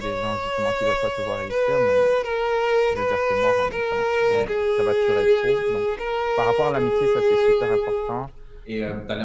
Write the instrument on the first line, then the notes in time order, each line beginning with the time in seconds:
violin
0.00 C#5
1.49 B4
2.24 A#4
2.95 B4
3.71 A#4
4.47 G#4
5.98 A#4
6.74 G#4